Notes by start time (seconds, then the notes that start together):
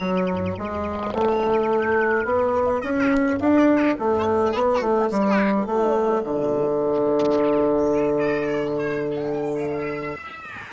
0.00 F#3
0.58 G#3
1.13 A3
2.25 B3
2.83 C#4
3.40 D4
3.99 A3
4.54 B3
4.81 A3
5.10 G3
5.66 A3
6.23 D3